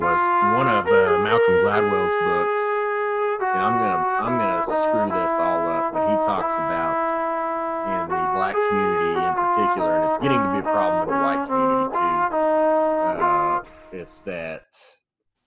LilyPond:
\new Staff \with { instrumentName = "trombone" } { \time 4/4 \tempo 4 = 141 f'2 ais'8 gis'8 ais'4 | gis'1 | fis'2 e'4 dis'4 | e'2 dis'4 e'4~ |
e'2. fis'4 | gis'4. fis'8 f'4 dis'4 | cis'4 dis'4 cis'4 c'4 | f'4 dis'2 f'4 | }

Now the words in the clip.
was. In one of uh, Malcolm Gladwell's books, and I'm gonna I'm gonna screw this all up, but he talks about in the black community in particular, and it's getting to be a problem in the white community too. Uh, it's that